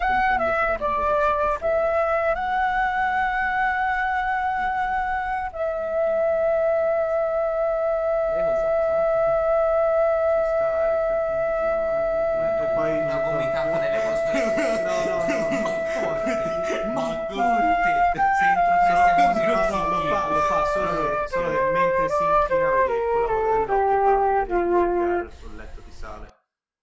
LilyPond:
\new Staff \with { instrumentName = "flute" } { \time 4/4 \tempo 4 = 76 fis''8 e''8 d''4 e''4 fis''4~ | fis''2. e''4~ | e''1~ | e''1~ |
e''1~ | e''2 f''4 g''8 f''8~ | f''8 e''8 d''2 c''4 | d''8 c''8 ais'8 a'8 g'4 f'4 | }